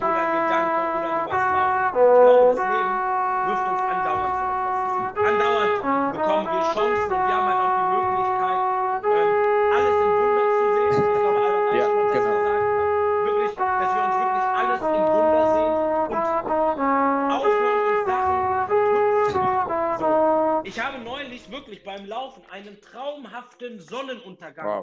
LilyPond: \new Staff \with { instrumentName = "trombone" } { \time 4/4 \tempo 4 = 93 e'2 fis'4 b4 | fis'1 | gis'4 cis'8 dis'8 e'8 gis'8 fis'4~ | fis'2 gis'2~ |
gis'1~ | gis'4 fis'2 dis'4~ | dis'4 e'8 dis'8 cis'4 gis'4 | fis'4 gis'4 fis'8 e'8 dis'4 | }